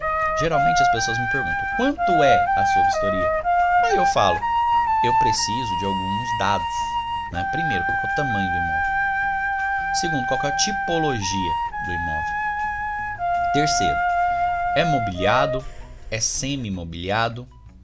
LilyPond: \new Staff \with { instrumentName = "flute" } { \time 4/4 \tempo 4 = 123 dis''4 f''4 g''2 | f''4 g''4 dis''4 f''4 | g''8 gis''8 ais''4 a''4 ais''4~ | ais''2. g''4~ |
g''1~ | g''2. ais''4 | gis''2. f''4~ | f''2. dis''4 | }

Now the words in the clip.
geralmente as pessoas me perguntam quanto é a sua vistoria. Aí eu falo, eu preciso de alguns dados. Né? Primeiro, qual é o tamanho do imóvel? Segundo, qual é a tipologia do imóvel? Terceiro, é mobiliado? É semi-mobiliado?